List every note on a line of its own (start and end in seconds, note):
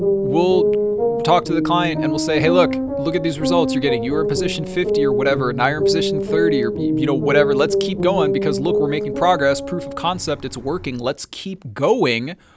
0.00 0.48 G3
0.50 0.98 G#3
0.98 1.45 A#3
1.45 1.93 D#3
1.94 2.42 D#4
2.44 2.87 C4
2.87 3.35 C#4
3.40 3.85 C4
3.85 4.09 A#3
4.10 4.34 G#3
4.34 4.82 F#3
4.83 5.28 G#3
5.28 5.76 C#3
5.78 6.26 G3
6.26 6.74 G#3
6.74 7.20 D#3
7.20 7.68 G#3
7.68 7.92 G3
7.98 8.15 F3
8.15 8.63 G3
8.65 9.13 G#3
9.13 10.09 C#4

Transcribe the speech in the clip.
we'll talk to the client and we'll say, hey, look, look at these results you're getting. You were in position 50 or whatever, and now you're in position 30 or, you know, whatever. Let's keep going because look, we're making progress. Proof of concept, it's working. Let's keep going.